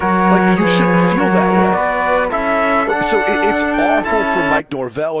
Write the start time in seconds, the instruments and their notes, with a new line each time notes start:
0.00 cello F#3, trombone F#4, flute A#4, trumpet C#5
0.56 cello F3, trombone G#4, flute B4
1.16 cello F#3, trombone F#4, flute A#4
1.72 cello B3, flute B4, trumpet D5
2.30 cello C#4, trombone E4, flute A4, trumpet E5
2.87 cello D4, trombone D4, trumpet F#5
3.73 trumpet G5
4.04 cello C#4, trombone E4, trumpet A5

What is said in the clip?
like you shouldn't feel that way. So it, it's awful for Mike Norvell.